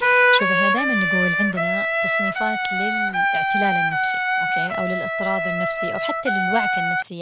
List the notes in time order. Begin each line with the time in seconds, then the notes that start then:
0.00 B4
0.39 C#5
0.75 D5
1.56 E5
2.34 F#5
3.13 G5
3.91 F#5
4.69 E5
6.25 F#5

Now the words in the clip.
شوف إحنا دائما نقول عندنا تصنيفات للاعتلال النفسي أوكي؟ أو للاضطراب النفسي أو حتى للوعكه النفسيه